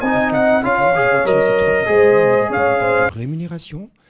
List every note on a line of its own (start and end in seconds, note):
0.00 0.63 C4
0.00 0.62 D#4
0.00 0.62 D#5
0.00 0.31 G#5
0.33 0.64 F#5
0.62 1.24 C#4
0.62 0.93 F4
0.62 1.87 C#5
0.62 1.26 F5
0.94 1.25 G#4
1.24 1.86 F#3
1.24 1.85 A#4
1.24 2.50 D#5
1.85 2.49 G#3
1.85 3.09 G#4
1.85 2.48 C5
2.48 3.09 C#4
2.48 2.79 C#5
2.48 3.09 F5
2.80 3.09 C5